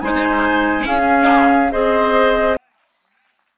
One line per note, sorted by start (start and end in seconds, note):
0.00 0.87 G#3
0.00 0.83 D#4
0.00 0.87 C5
0.00 0.86 G#5
0.83 1.69 C#4
0.83 1.72 C#4
0.83 1.71 G#4
0.83 1.72 F5
1.71 2.57 C4
1.71 2.57 G#4
1.71 2.57 C5
1.71 2.57 D#5